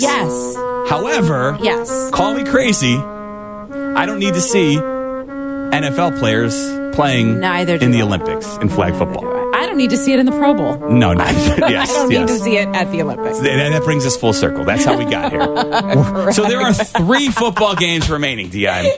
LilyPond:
\new Staff \with { instrumentName = "bassoon" } { \time 4/4 \tempo 4 = 114 b,4 b4 ais8 gis8 ais8 c'8 | cis'4 gis2 cis'4 | c'8 ais8 c'4 cis'2~ | cis'2.~ cis'8 a8 |
gis8 fis4 b4 cis'4 d'8~ | d'8 d4 d'8 cis'8 b8 a8 g8~ | g4 a4 b4 cis'4 | d'4 d4 g2 | }